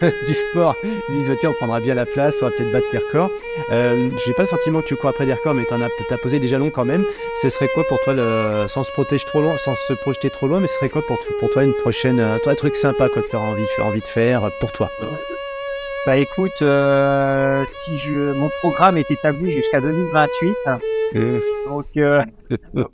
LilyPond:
\new Staff \with { instrumentName = "violin" } { \time 4/4 \tempo 4 = 88 gis'4 ais'2 gis'4~ | gis'4 ais'4 b'4 ais'4~ | ais'2 gis'8 ais'8 c''4 | cis''8 c''16 cis''2~ cis''8. c''8 |
ais'8 gis'4 ais'4 gis'4 c''8~ | c''8 cis''2.~ cis''8~ | cis''4. b'8 cis''2~ | cis''8 a'8 b'4. a'8 gis'4 | }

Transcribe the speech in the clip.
du sport, disent tiens, on prendra bien la place, on va peut-être battre les records. Euh, Je n'ai pas le sentiment que tu cours après des records, mais tu as, as, posé des jalons quand même. Ce serait quoi pour toi, sans, se protéger trop loin, sans se projeter trop loin, mais ce serait quoi pour, toi une prochaine, un truc sympa que tu envie, envie de faire pour toi? Bah écoute, si je, mon programme est établi jusqu'à 2028, donc, euh,